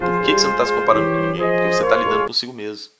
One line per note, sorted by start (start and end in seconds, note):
0.00 0.22 F3
0.00 0.91 F4
0.00 0.90 G#4
0.00 1.38 C5
0.22 0.44 G3
0.44 0.90 G#3
0.90 1.36 E3
0.90 1.38 G4
0.90 1.36 C#5
1.36 1.79 F3
1.36 1.84 G#4
1.36 2.04 C5
1.36 1.82 D#5
1.79 2.02 A#3
1.79 2.28 C#5
1.85 2.28 F4
2.04 2.27 G#3
2.04 2.16 A#4
2.18 2.28 G#4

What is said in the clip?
Por que, que você não está se comparando com ninguém? Porque você está lidando consigo mesmo.